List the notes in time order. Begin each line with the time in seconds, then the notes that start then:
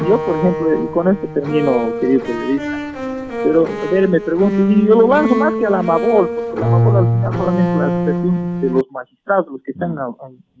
0.00 D#3
1.47 A#3
2.25 D#4
2.57 D4
2.94 C4
3.29 A#3
3.67 G#3
4.41 G3
5.16 A3
5.84 A#3
6.60 A#2
7.34 F3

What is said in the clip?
Yo, por ejemplo, y con esto termino, querido periodista, pero a ver, me pregunto, y yo lo lanzo más que a la Mabol, porque la Mabol al final solamente la asociación de los magistrados, los que están en